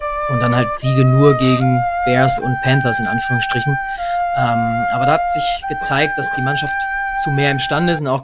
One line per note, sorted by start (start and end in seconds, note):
0.00 0.79 D5
0.82 1.60 D#5
1.60 2.40 F5
2.40 3.97 G5
3.97 5.57 F5
5.60 7.99 G5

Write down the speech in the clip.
und dann halt Siege nur gegen Bears und Panthers in Anführungsstrichen. Ähm, aber da hat sich gezeigt, dass die Mannschaft zu mehr imstande ist und auch